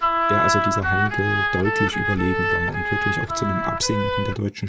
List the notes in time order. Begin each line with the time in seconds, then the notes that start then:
0.00 E4
0.82 F#4
1.09 G#4
1.63 A4
1.91 G#4
2.17 A4
2.72 G#4
3.28 E4
3.81 B4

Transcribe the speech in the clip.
der also dieser Heinkel deutlich überlegen war und wirklich auch zu einem Absinken der deutschen